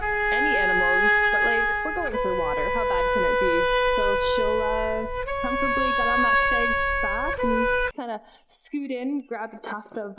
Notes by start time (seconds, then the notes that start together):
0.00 G#4
2.12 B4
5.26 C#5
7.37 B4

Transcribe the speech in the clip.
any animals, but like, we're going through water. How bad can it be? So she'll uh, comfortably get on that stag's back and kind of scoot in, grab a tuft of